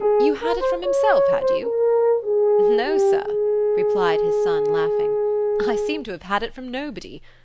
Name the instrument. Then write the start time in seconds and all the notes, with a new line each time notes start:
horn
0.00 G#4
0.41 A#4
0.60 C5
0.82 C#5
1.40 C5
1.63 A#4
2.22 G#4
2.84 G4
3.22 G#4